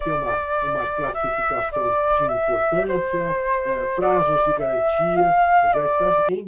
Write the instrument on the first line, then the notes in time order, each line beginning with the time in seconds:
flute
0.00 D5
1.14 E5
1.71 D5
2.28 E5
2.88 C5
4.01 D5
4.59 E5
5.16 F5
5.73 D5